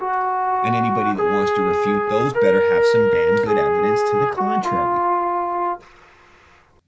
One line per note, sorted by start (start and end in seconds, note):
0.00 1.15 F#4
1.17 2.32 G#4
2.34 3.46 A#4
3.46 4.33 G#4
4.36 4.64 F#4
4.64 5.79 F4